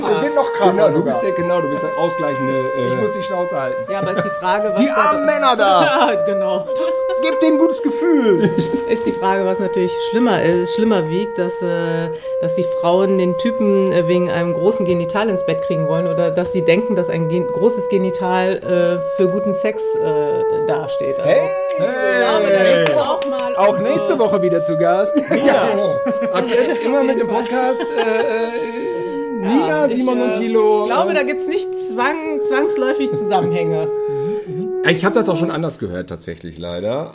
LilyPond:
\new Staff \with { instrumentName = "horn" } { \time 4/4 \tempo 4 = 54 ais'4 c''2~ c''8 d''8 | dis''4 d''4 c''4 ais'4~ | ais'2. c''4~ | c''4.~ c''16 cis''4 b'4~ b'16~ |
b'8. cis''4 a'4 cis''4 d''16~ | d''8. cis''4 d''4 cis''4 ais'16~ | ais'2. fis'4~ | fis'4 gis'2 fis'8 e'8 | }